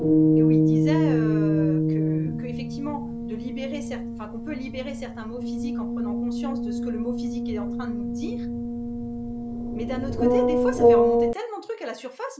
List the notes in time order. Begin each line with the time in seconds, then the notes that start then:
0.00 D#3
2.24 A#3
10.20 B3
10.78 A#3